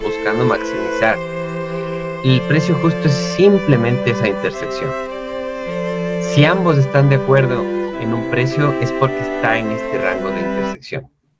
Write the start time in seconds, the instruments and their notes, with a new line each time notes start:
0.00 cello A3, viola E4, violin A4 C5
0.55 violin B4
1.10 cello E3, viola G4, violin C5
2.25 cello F3, viola A4, violin D5
3.40 cello G3, viola G4, violin B4
4.52 cello C4, violin C5 E5
5.10 violin D5
5.66 cello F3, viola A4
6.79 cello G3, viola G4, violin B4
7.36 viola F4
7.92 cello C3, viola E4, violin E5
8.49 cello C4, violin G4
9.04 cello B3, viola D4
9.61 cello A3, viola C4, violin C5
10.18 cello G3, violin B4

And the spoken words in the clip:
buscando maximizar. El precio justo es simplemente esa intersección. Si ambos están de acuerdo en un precio es porque está en este rango de intersección.